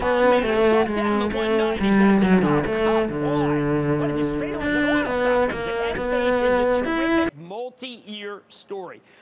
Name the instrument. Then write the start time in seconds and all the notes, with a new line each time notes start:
cello
0.01 B3
0.42 A3
0.86 G#3
1.32 A3
1.80 G3
2.22 F#3
2.41 D3
2.66 A3
3.08 D3
4.61 D4
5.05 B3
5.51 A#3
5.96 B3
6.84 E4